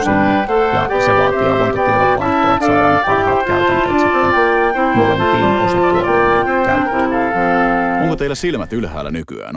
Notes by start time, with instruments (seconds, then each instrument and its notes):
0.00 bassoon G3, clarinet D4, oboe B4, flute G5
0.46 bassoon A3, clarinet A4, oboe C5, flute F#5
0.88 bassoon B3, clarinet G4, oboe D5, flute G5
1.30 bassoon C4, oboe C5, flute E5
1.74 bassoon B3, oboe D5, flute G5
1.96 clarinet F#4
2.18 bassoon C#4, clarinet E4, oboe E5, flute A5
2.58 bassoon D4, clarinet A4, oboe D5, flute F5
3.03 bassoon E4, clarinet G4, flute G5
3.26 oboe C5
3.44 bassoon F4, clarinet F4, flute A5
3.68 bassoon E4
3.87 bassoon D4, oboe D5
4.12 bassoon C4
4.31 bassoon A#3, flute G5
4.73 bassoon C4, clarinet E4, oboe C5
4.95 bassoon A#3
5.16 bassoon A3, clarinet F4, flute A5
5.40 bassoon G3
5.62 bassoon F3
5.82 oboe D5
5.93 oboe E5
6.02 bassoon A#3, oboe D5, flute G5
6.45 bassoon C4, oboe C5
6.67 clarinet D4
6.85 bassoon C3, clarinet E4, oboe A#4
7.09 oboe A4, flute F5
7.32 bassoon F3, clarinet C4